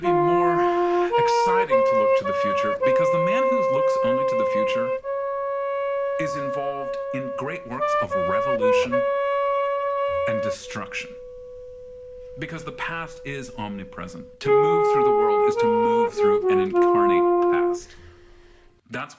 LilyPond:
\new Staff \with { instrumentName = "saxophone" } { \time 4/4 \tempo 4 = 108 f'2 ais'4 c''4 | cis''4 c''2.~ | c''4 cis''2.~ | cis''2 d''8 cis''4 b'8 |
cis''2. b'4~ | b'1~ | b'2 gis'2 | ais'4 gis'8 fis'8 f'2 | }